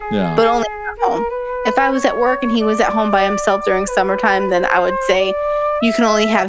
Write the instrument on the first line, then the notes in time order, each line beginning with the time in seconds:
flute
0.00 G#4
0.97 A#4
1.29 B4
1.92 C#5
2.59 D5
3.87 B4
4.52 C5
5.18 D5
5.79 E5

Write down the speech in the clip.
Yeah. but only at home. If I was at work and he was at home by himself during summertime, then I would say you can only have